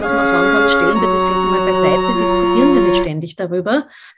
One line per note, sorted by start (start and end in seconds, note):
0.00 0.96 C#4
0.00 0.94 G#4
0.00 3.06 C#5
0.00 0.94 F5
0.94 3.07 F#3
0.94 2.13 F#4
0.94 3.05 A#5
2.13 3.06 F4